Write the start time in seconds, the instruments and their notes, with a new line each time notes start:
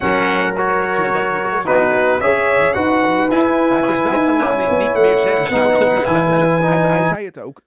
0.00 tuba F#3, trombone C#4, horn A#4, trumpet F#5
0.57 trombone F#4, trumpet C#5
1.65 tuba B3, trombone D#4, horn F#4, trumpet B4
2.20 tuba C#4, trombone G#4, horn C#5, trumpet E5
2.73 tuba D#4, trombone F#4, horn B4, trumpet F#5
3.30 tuba E4, trombone E4, trumpet G#5
4.12 tuba D#4
4.39 tuba C#4, horn C#5
4.69 tuba B3
4.94 tuba A3, trumpet F#5
5.49 tuba B3, trombone D#4, horn B4
6.05 tuba E3, trombone E4, trumpet G#5
6.61 trombone D#4